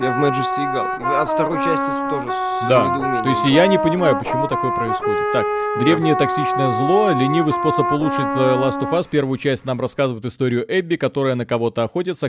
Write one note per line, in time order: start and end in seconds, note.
0.00 1.00 F#4
1.02 1.26 F4
1.26 1.51 D#4
1.52 2.27 C#4
2.27 2.74 F#4
2.74 2.99 F4
3.01 3.25 F#4
3.25 3.50 F4
3.52 3.98 D#4
3.98 4.23 C#4
4.28 4.50 D#4
4.50 4.87 F4
4.87 5.00 F#4
5.01 6.01 G#4
6.01 7.49 F#4
7.49 7.99 F4
8.02 9.02 C#4